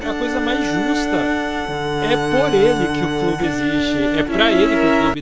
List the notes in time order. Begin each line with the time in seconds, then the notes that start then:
0.00 D4 A4 F#5
1.68 D3
3.42 D4
4.28 C#4 E4 E5
4.72 A#4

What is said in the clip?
é a coisa mais justa. É por ele que o clube existe, é para ele que o clube